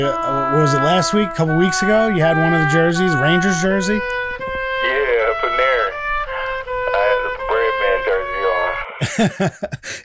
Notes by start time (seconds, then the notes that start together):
0.00 E4
1.46 F#4
2.20 G4
2.93 F#4
3.69 B4
4.39 C5
5.18 E5
5.90 D5
6.26 C5
6.66 B4
7.38 C5
8.11 C#5